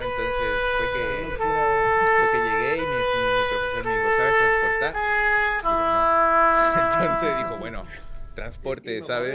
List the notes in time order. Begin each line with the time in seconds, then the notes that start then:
0.00 B4
1.39 A4
2.77 B4
3.84 A4
4.93 G#4
5.62 E4